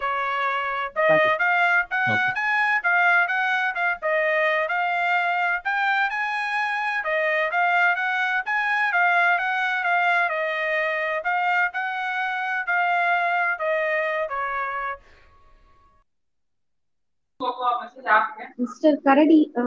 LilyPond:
\new Staff \with { instrumentName = "trumpet" } { \time 4/4 \tempo 4 = 128 cis''2 dis''4 f''4 | fis''4 gis''4 f''4 fis''4 | f''8 dis''4. f''2 | g''4 gis''2 dis''4 |
f''4 fis''4 gis''4 f''4 | fis''4 f''4 dis''2 | f''4 fis''2 f''4~ | f''4 dis''4. cis''4. | }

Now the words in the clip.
தேங்க்யூ சார் ஓகே மிஸ்டர் கரடி